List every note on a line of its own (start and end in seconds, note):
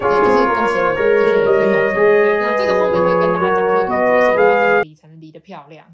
0.00 0.22 C#4
0.00 0.95 F4
0.00 0.46 G#4
0.00 1.41 C#5
0.24 0.48 C4
0.46 0.96 A#3
0.46 0.70 A#4
0.73 0.97 C5
0.95 1.45 G#3
0.95 1.92 A#4
0.95 2.42 C#5
1.45 1.93 G3
1.45 2.90 D#5
1.95 2.66 G#3
1.95 3.40 G#4
2.43 3.39 B4
2.66 2.90 F#3
2.91 3.39 F3
2.91 3.90 C#5
3.39 3.86 F#3
3.39 4.35 F#4
3.39 3.87 A#4
3.86 4.35 B3
3.86 4.83 B4
3.86 4.37 D#5
4.35 4.83 G#3
4.35 4.83 G#4
4.35 4.83 F5